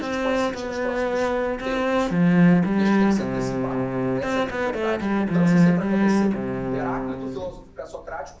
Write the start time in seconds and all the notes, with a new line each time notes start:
0.00 C4
0.54 B3
1.60 C4
2.10 F3
2.65 G3
3.18 C3
4.22 C4
4.50 B3
4.73 A3
5.00 G3
5.30 F3
5.80 G3
6.34 C3